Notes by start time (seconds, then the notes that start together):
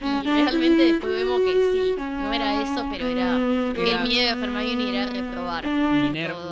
0.01 C#4
0.25 D4
0.51 E4
1.02 F#4
1.97 C#4
3.00 B3
3.75 A#3
3.98 B3
5.63 D4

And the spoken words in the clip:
Y realmente después vemos que sí, no era eso, pero era... Era- El miedo de Hermione era reprobar. Miner-.